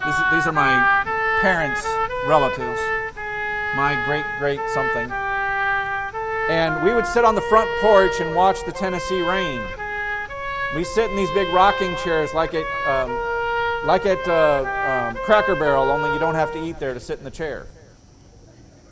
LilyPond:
\new Staff \with { instrumentName = "oboe" } { \time 4/4 \tempo 4 = 115 fis'4 g'4 a'4 gis'8 a'8 | b'4 a'4 gis'2~ | gis'8. a'4 g'2 a'16~ | a'8. f'4 ais'2~ ais'16~ |
ais'8. c''2 gis'4 cis''16~ | cis''8. c''2.~ c''16 | cis''4 ais'2 c''4 | g'4 c''4 ais'2 | }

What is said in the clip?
this, these are my parents' relatives, my great great something. And we would sit on the front porch and watch the Tennessee rain. We sit in these big rocking chairs like at, um, like at uh, um, Cracker Barrel, only you don't have to eat there to sit in the chair.